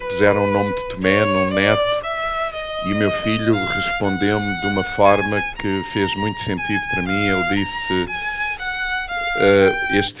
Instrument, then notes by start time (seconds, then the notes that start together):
violin
0.00 B4
1.02 C#5
1.51 D5
2.03 E5
2.52 D#5
3.52 F5
4.03 F#5
5.04 G#5
5.56 A#5
6.57 G#5
7.05 F5
7.56 A#5
8.07 G#5
8.58 F#5
9.08 F5
9.58 G5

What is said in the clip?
puseram o nome de Tomé num neto. E o meu filho respondeu-me de uma forma que fez muito sentido para mim. Ele disse: Este